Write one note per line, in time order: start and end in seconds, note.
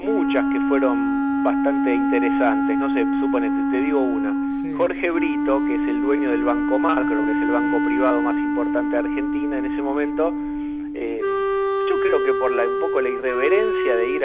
0.00 5.08 C#4
5.10 11.19 D4
11.19 13.22 G4
13.24 14.22 F#4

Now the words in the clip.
muchas que fueron bastante interesantes. No sé, suponete, te digo una. Jorge Brito, que es el dueño del Banco Macro, que es el banco privado más importante de Argentina en ese momento, eh, yo creo que por la, un poco la irreverencia de ir